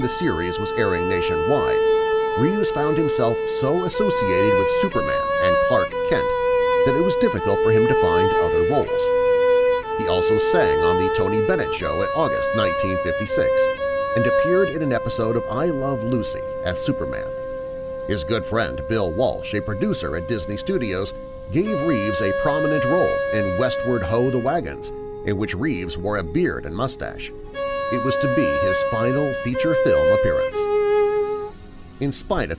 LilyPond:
\new Staff \with { instrumentName = "violin" } { \time 4/4 \tempo 4 = 61 a'1 | b'4 cis''4 b'4. a'8~ | a'4 b'4 a'2 | cis''4. c''8 cis''4 c''4~ |
c''1~ | c''2 cis''2~ | cis''4 gis'2. | cis''2 c''4 gis'4 | }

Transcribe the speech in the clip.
the series was airing nationwide, Reeves found himself so associated with Superman and Clark Kent that it was difficult for him to find other roles. He also sang on The Tony Bennett Show in August 1956 and appeared in an episode of I Love Lucy as Superman. His good friend Bill Walsh, a producer at Disney Studios, gave Reeves a prominent role in Westward Ho the Wagons, in which Reeves wore a beard and mustache. It was to be his final feature film appearance. In spite of